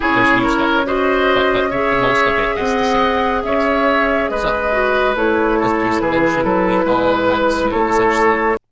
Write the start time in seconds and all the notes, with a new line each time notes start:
0.00 C#4 E4 G#4 C#5
0.43 A#4
0.85 F#4 C5 D#5
1.69 G#4 C#5 E5
2.55 C4 D#5 F#5
3.43 C#4 C#5 E5
4.29 G#3 B4 D#5
4.71 F#4
5.15 A3 E4 C#5
5.59 A4
6.00 E3 G#4 B4
6.44 F#3 A4
6.84 G#3 B4
7.71 A3 A4 C#5